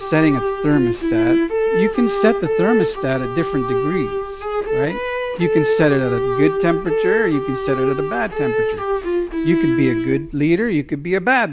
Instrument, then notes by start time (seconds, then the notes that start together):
viola
0.00 G4
0.71 F4
1.01 E4
1.49 A4
1.93 G4
2.44 A4
2.94 G4
4.40 G#4
4.66 A4
4.89 B4
5.39 A4
5.88 G4
6.85 A4
7.31 G4
8.31 A4
8.77 G4
9.03 F4
9.31 E4